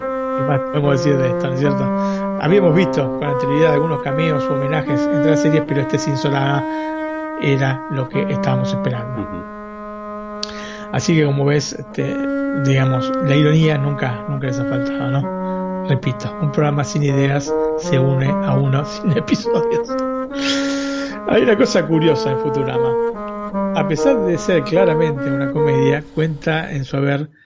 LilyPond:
\new Staff \with { instrumentName = "bassoon" } { \time 4/4 \tempo 4 = 74 c'4 f4 g4 c4 | b4 c'4 d'4 dis'4~ | dis'2 g4 gis4~ | gis2~ gis8. cis'4 c'16~ |
c'8. gis4 cis'4 fis4 gis16~ | gis4 cis8 dis8 f8 g8 gis4 | ais8 c'8 cis'4 gis4 a4 | ais8 gis8 g8 dis8 gis8 ais8 cis'8 ais8 | }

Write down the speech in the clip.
y más podemos decir de esto, ¿no es cierto? Habíamos visto con anterioridad algunos caminos u homenajes entre las series, pero este Simpsorama era lo que estábamos esperando. Así que como ves, este, digamos, la ironía nunca, nunca les ha faltado, ¿no? Repito, un programa sin ideas se une a uno sin episodios. Hay una cosa curiosa en Futurama. A pesar de ser claramente una comedia, cuenta en su haber